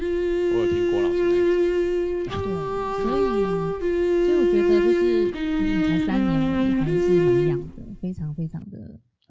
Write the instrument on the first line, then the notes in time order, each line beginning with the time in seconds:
viola
0.00 F4
2.29 G4
3.80 F4
5.34 D#4
6.09 C4
6.86 F4